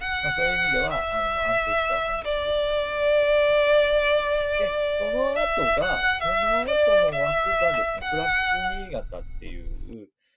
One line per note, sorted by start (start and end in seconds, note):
0.00 0.89 F#5
0.90 2.24 E5
2.24 5.35 D5
5.35 5.80 E5
5.81 6.20 F#5
6.20 6.65 E5
6.66 7.11 D5
7.12 8.00 E5
8.00 8.89 F#5